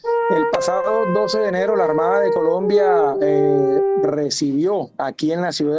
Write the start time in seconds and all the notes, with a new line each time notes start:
0.04 A#4
0.52 C5
1.56 A#4
2.59 G#4
3.10 G4